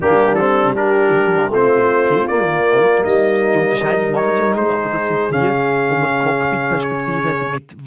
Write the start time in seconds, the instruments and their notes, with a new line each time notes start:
0.01 tuba G3, trombone A#3, horn D4, trumpet G4
0.34 trombone C4, trumpet A4
0.75 trombone D4, horn G4, trumpet A#4
1.49 tuba A3, trombone C4, horn F4, trumpet C5
2.27 trombone A#3, tuba A#3, trumpet D5
3.03 tuba G3, horn D#4, trumpet D#5
3.82 trombone D#4, horn A#4
4.15 trumpet C#5
4.55 tuba G#3, horn G#4, trumpet C5
5.30 tuba C#3, trombone C#4, trumpet F5
6.82 trumpet C#5